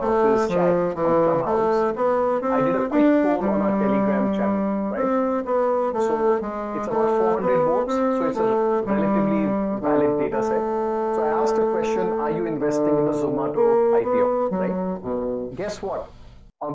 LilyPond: \new Staff \with { instrumentName = "bassoon" } { \time 4/4 \tempo 4 = 124 a4 f4 e4 a4 | b4 c'4 d'4 g4~ | g2~ g16 c'4 b8.~ | b16 a4 gis4 a4 b8.~ |
b16 c'4 a4 g4.~ g16~ | g16 d4 a2~ a8.~ | a2 d2 | ais4 b4 fis4 b,4 | }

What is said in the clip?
of this chat on Clubhouse, I did a quick poll on our Telegram channel, right? So it's about 400 votes. So it's a relatively valid data set. So I asked a question, are you investing in the Zomato IPO, right? Guess what? On